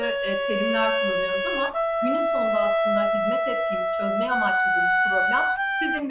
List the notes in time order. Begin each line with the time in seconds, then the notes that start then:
0.00 C#5
1.73 E5
4.28 F#5
5.56 G5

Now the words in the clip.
e, terimler kullanıyoruz ama günün sonunda aslında hizmet ettiğimiz, çözmeye amaçladığımız problem sizin